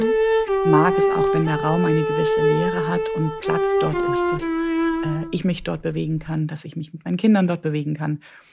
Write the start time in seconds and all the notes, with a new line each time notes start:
0.00 A4
0.47 G4
1.44 A4
3.43 G4
3.93 F4
4.39 E4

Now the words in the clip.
mhm. mag es auch, wenn der Raum eine gewisse Leere hat und Platz dort ist, dass äh, ich mich dort bewegen kann, dass ich mich mit meinen Kindern dort bewegen kann.